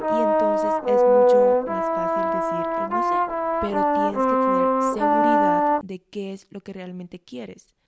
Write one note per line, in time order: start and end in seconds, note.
0.00 0.83 D#4
0.83 1.66 B3
1.66 2.90 E4
2.90 3.29 F4
3.29 3.70 E4
3.71 4.12 D4
4.13 4.96 C4
4.99 5.81 D4